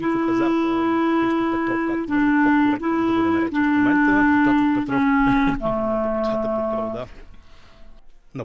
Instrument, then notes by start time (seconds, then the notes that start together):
clarinet
0.00 E4
2.07 D4
2.79 E4
3.51 D4
4.86 C#4
5.60 A3